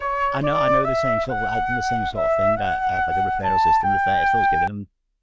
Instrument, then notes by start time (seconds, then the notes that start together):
flute
0.00 C#5
0.42 D5
0.83 E5
1.28 F#5
2.14 E5
2.56 F#5
3.42 A5
3.83 G5